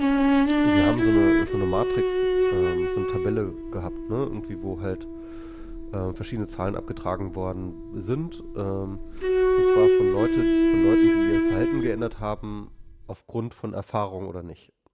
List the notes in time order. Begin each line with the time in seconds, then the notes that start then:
0.00 C#4
0.48 D4
0.98 E4
1.47 F#4
3.39 E4
9.21 F#4
10.16 E4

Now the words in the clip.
sie haben so eine, so eine Matrix, ähm, so eine Tabelle gehabt, ne, irgendwie, wo halt äh, verschiedene Zahlen abgetragen worden sind, ähm, und zwar von Leute, von Leuten, die ihr Verhalten geändert haben, aufgrund von Erfahrung oder nicht.